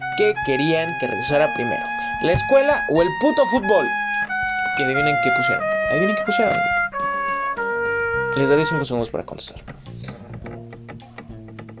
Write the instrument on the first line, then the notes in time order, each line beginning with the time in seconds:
trumpet
0.00 F#5
0.34 G#5
2.94 A#5
3.62 G#5
4.28 F#5
4.93 F5
5.59 D#5
6.26 F5
6.92 C#5
7.56 A#4